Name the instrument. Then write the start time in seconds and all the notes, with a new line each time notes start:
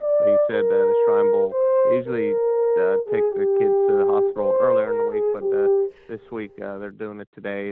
horn
0.00 D5
0.50 A#4
1.51 C5
2.05 A#4
3.06 G#4
3.31 G4
4.36 C5
4.86 A#4
5.11 G#4
5.40 G4